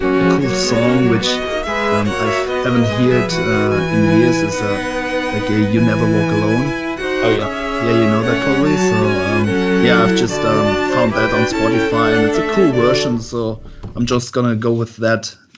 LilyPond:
<<
  \new Staff \with { instrumentName = "violin" } { \time 4/4 \tempo 4 = 146 fis'4 cis''2 dis''4 | e''4 fis''8 e''8 dis''4. e''8 | fis''4 gis''2 fis''4~ | fis''2 gis''2~ |
gis''4 fis''4 e''2 | fis''4 a''4 gis''4 fis''4~ | fis''4 a''2 g''4 | a''8 g''8 fis''4 e''4 d''4 | }
  \new Staff \with { instrumentName = "violin" } { \time 4/4 cis'4 fis'2. | b'4 cis''4 b'2~ | b'1~ | b'1~ |
b'4 c''4 cis''2~ | cis''2~ cis''8. b'16 a'4~ | a'4 d''4. c''8 b'4 | a'1 | }
  \new Staff \with { instrumentName = "viola" } { \time 4/4 ais8 gis8 ais8 b8 cis'8 ais8 b8 gis'16 dis'16 | gis'4 fis'2 gis'4 | fis'4. e'4. dis'4~ | dis'2 e'2~ |
e'4 fis'4 gis'2 | cis'4 fis'4. f'8 cis'4 | d'8 e'8 fis'2 g'8 fis'8 | e'4 d'4. cis'8 fis'4 | }
  \new Staff \with { instrumentName = "cello" } { \time 4/4 fis8 f8 fis8 gis8 ais8 fis8 b8 ais8 | gis4 ais4 b8 ais8 gis8 fis8 | e8 dis8 e2 b4~ | b2 e2 |
e'4 dis'4 cis'2 | a8 gis8 fis4 cis'4 fis4~ | fis4 d4 d'4 e'8 d'8 | cis'4 d'4 a4 d4 | }
>>